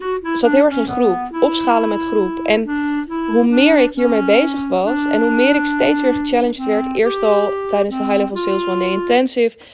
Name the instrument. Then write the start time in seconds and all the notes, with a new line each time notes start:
clarinet
0.00 F#4
0.22 E4
0.42 D4
0.68 C#4
0.87 B3
1.30 E4
2.63 D4
3.06 E4
3.48 D4
3.94 C#4
4.82 D4
6.55 C4
7.02 G4
7.87 C4
8.32 F4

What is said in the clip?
zat heel erg in groep, opschalen met groep. En hoe meer ik hiermee bezig was en hoe meer ik steeds weer gechallenged werd. Eerst al tijdens de High Level Sales One Intensive.